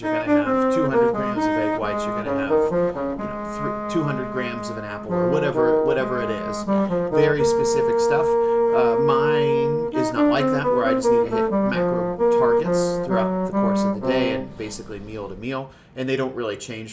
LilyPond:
\new Staff \with { instrumentName = "bassoon" } { \time 4/4 \tempo 4 = 133 dis'8 d'8 c'4 ais8 gis8 dis'4 | gis4 cis8 dis8 f8 cis8 gis4~ | gis2.~ gis16 f8.~ | f16 dis4 gis4. g8 f8 dis16~ |
dis16 ais2.~ ais8.~ | ais2 dis'8 d'8 c'8 b8 | c'8 ais8 a8 g8 f4 ais4 | f4 fis4 g4 c4 | }